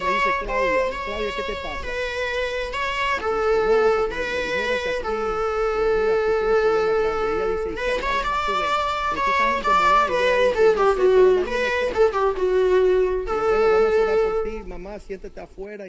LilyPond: \new Staff \with { instrumentName = "viola" } { \time 4/4 \tempo 4 = 131 cis''4 c''4 cis''2 | b'2 cis''4 a'4~ | a'4 b'2 a'4~ | a'1~ |
a'4 b'8 cis''8 d''2 | cis''4 d''4 b'4 a'8 g'8 | fis'4 b'4 a'8 g'8 fis'4~ | fis'4 a'2. | }